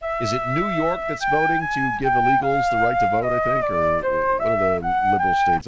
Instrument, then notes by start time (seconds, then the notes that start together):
flute
0.01 E5
1.20 G5
1.60 G#5
2.03 G5
2.42 F5
3.21 D#5
3.61 D5
4.02 C5
4.39 E5
4.81 F#5
5.18 G5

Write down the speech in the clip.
Is it New York that's voting to give illegals the right to vote, I think? Or uh, one of the liberal states?